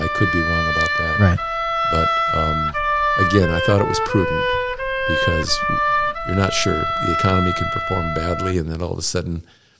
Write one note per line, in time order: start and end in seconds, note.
0.00 1.34 D5
1.36 2.73 E5
2.73 3.41 D5
3.41 3.75 C5
3.76 4.08 A4
4.08 4.76 B4
4.78 5.46 C5
5.46 6.14 D5
6.14 8.53 E5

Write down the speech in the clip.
I could be wrong about that. Right. But um, again, I thought it was prudent because you're not sure. The economy can perform badly, and then all of a sudden,